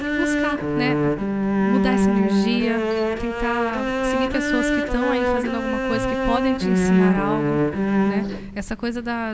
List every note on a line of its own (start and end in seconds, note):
0.00 0.57 D4
0.61 1.17 D3
1.17 2.59 G3
2.59 3.17 A3
3.17 3.74 A#3
3.74 4.31 C4
4.31 4.87 D4
4.87 5.44 B3
5.46 6.60 C4
6.60 7.15 F#3
7.15 7.72 D3
7.73 8.30 G3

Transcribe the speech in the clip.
que buscar, né? Mudar essa energia, tentar seguir pessoas que estão aí fazendo alguma coisa, que podem te ensinar algo, né? Essa coisa da,